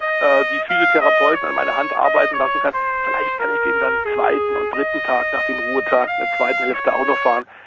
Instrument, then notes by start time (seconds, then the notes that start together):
trumpet
0.00 D#5
0.68 F5
1.01 D#5
1.34 C#5
2.03 D#5
2.33 C#5
2.73 C5
3.39 A#4
4.04 G#4
4.72 D#5
6.07 F5
6.73 C#5